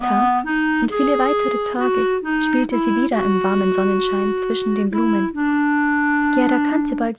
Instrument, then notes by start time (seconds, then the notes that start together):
clarinet
0.00 B3
0.44 D#4
0.88 G#4
1.77 F#4
2.21 D#4
2.68 E4
3.11 F#4
4.90 E4
5.33 D4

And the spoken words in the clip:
Tag und viele weitere Tage spielte sie wieder im warmen Sonnenschein zwischen den Blumen. Gerda kannte bald